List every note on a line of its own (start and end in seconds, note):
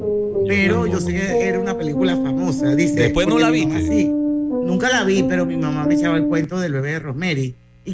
0.00 0.32 G#3
0.33 0.61 G3
0.61 1.26 F3
1.29 1.93 A#3
1.93 2.58 C4
2.58 3.22 D4
3.22 3.87 D#4
3.87 4.50 D4
4.50 5.14 B3
5.16 5.80 C4
5.82 6.44 D4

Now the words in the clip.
pero yo sé que era una película famosa. Dice, Después no la sí, nunca la vi, pero mi mamá me echaba el cuento del bebé de Rosemary y